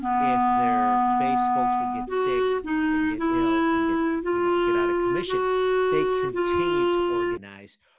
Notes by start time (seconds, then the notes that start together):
0.00 B3
2.08 F#4
2.63 D#4
3.17 E4
4.22 F4
5.26 F#4
6.33 F4